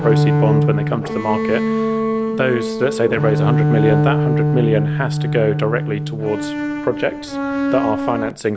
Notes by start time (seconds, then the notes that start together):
0.00 D3
1.08 A3
3.15 D3
6.25 D4
7.27 C#4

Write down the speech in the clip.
proceed bond when they come to the market. Those let's say they raise 100 million, that 100 million has to go directly towards projects that are financing